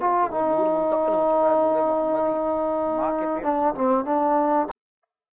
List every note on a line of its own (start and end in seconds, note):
0.00 0.30 F4
0.30 3.43 D#4
3.43 3.74 D4
3.74 4.05 C4
4.05 4.67 D4